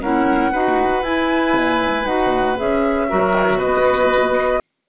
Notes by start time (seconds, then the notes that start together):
0.00 C#4 E4 A#4 F#5
0.51 D#4 F#4 B4
1.02 E4 G#5
2.04 D#4 F#4 F#5
2.56 C#4 G#4 E5
3.08 F#3 F#4 A#4
3.57 B3 B4 D#5